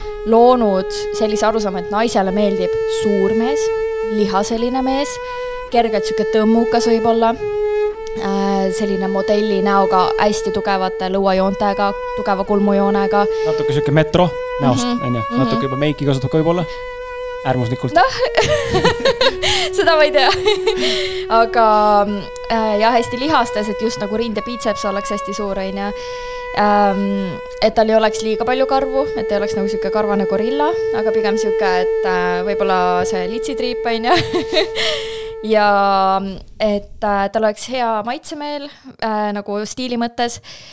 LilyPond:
\new Staff \with { instrumentName = "viola" } { \time 4/4 \tempo 4 = 53 gis'2 a'2 | b'4 a'4. gis'8 a'4~ | a'2 b'4 a'4~ | a'8 b'8 cis''4 b'2 |
ais'4 fis'2~ fis'8 b'8~ | b'4. cis''4 b'4.~ | b'8 a'2.~ a'8~ | a'1 | }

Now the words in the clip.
loonud sellise arusaama, et naisele meeldib suur mees, lihaseline mees kergelt niisugune tõmmukas võib-olla, äh, selline modelli näoga, hästi tugevate lõuajoontega, tugeva kulmujoonega. natuke niisugune metro näost, mhm, on ju, mhm. natuke juba meiki kasutab ka võib-olla, äärmuslikult. noh seda ma ei tea aga äh, jah, hästi lihastes, et just nagu rind ja biitseps oleks hästi suur, on ju ähm,. et tal ei oleks liiga palju karvu, et ei oleks nagu sihuke karvane gorilla, aga pigem sihuke, et äh, võib-olla see litsitriip, on ju ja et äh, tal oleks hea maitsemeel äh, nagu stiili mõttes